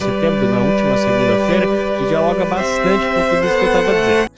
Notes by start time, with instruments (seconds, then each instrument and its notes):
0.00 cello G3, viola G4, violin B4 D5
2.55 cello C4, violin C5 E5
3.41 cello B3, viola A4, violin F#5
3.85 cello A3